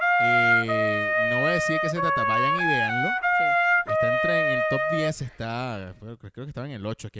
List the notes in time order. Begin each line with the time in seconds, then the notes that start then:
0.00 F5
0.67 D#5
1.96 C#5
2.58 G#5
2.88 F#5
3.22 F5
3.87 D#5